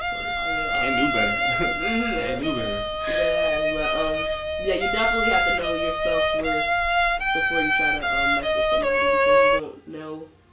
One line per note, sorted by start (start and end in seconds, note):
0.00 2.40 F5
2.42 4.79 D#5
4.79 5.59 F5
5.62 6.42 D#5
6.43 7.19 F5
7.19 7.99 G5
8.01 8.41 F5
8.42 8.82 D#5
8.82 9.60 C#5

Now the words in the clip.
I mean, They knew better. Mhm. they knew better. Yeah, but um, yeah, you definitely have to know your self worth before you try to um, mess with somebody because you won't know